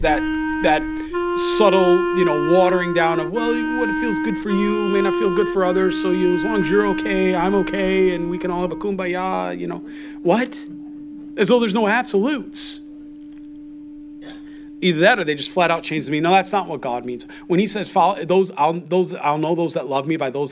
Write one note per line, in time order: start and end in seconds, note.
0.02 1.10 D#4
1.10 3.32 F4
3.32 4.43 D#4
4.46 5.58 F4
5.58 8.90 D#4
8.90 18.34 D4